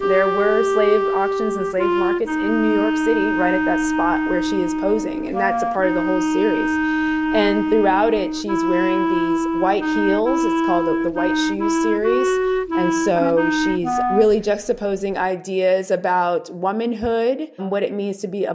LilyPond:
\new Staff \with { instrumentName = "clarinet" } { \time 4/4 \tempo 4 = 135 g'1 | f'4 dis'2.~ | dis'1 | ais4 dis'2.~ |
dis'2. e'4~ | e'2 dis'4 e'4~ | e'4 dis'4 e'4 fis'4~ | fis'8 e'4 dis'16 cis'16 dis'4 b4 | }